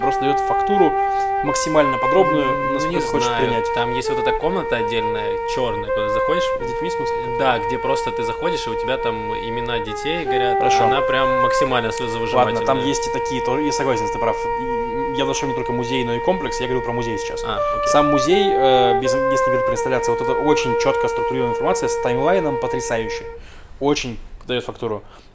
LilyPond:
\new Staff \with { instrumentName = "flute" } { \time 4/4 \tempo 4 = 82 g'2 c''2 | ais'4. a'8 ais'2 | c''4 ais'2.~ | ais'4. gis'8 g'4 c''4 |
ais'1~ | ais'1 | d''4 g'4 c''4 ais'4~ | ais'1 | }